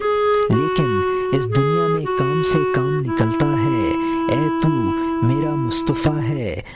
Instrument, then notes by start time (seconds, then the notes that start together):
clarinet
0.00 G#4
0.49 F#4
1.49 G#4
2.02 F#4
3.04 E4